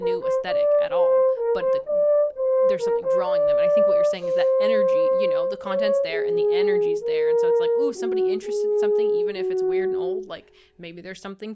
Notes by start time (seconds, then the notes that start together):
0.00 A#4
0.21 C5
0.47 D5
0.89 C5
1.36 A#4
1.59 C5
1.86 D5
2.36 C5
2.79 A#4
3.03 C5
3.23 D5
4.20 C5
5.62 C#5
6.09 G#4
7.01 A#4
7.95 F#4
8.42 G#4
9.34 F#4